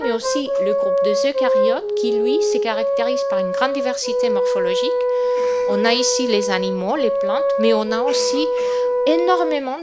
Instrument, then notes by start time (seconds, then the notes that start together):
horn
0.00 A#4
0.21 C5
0.45 C#5
1.33 C5
1.78 G#4
2.68 C#5
4.02 B4
6.93 C#5
7.85 B4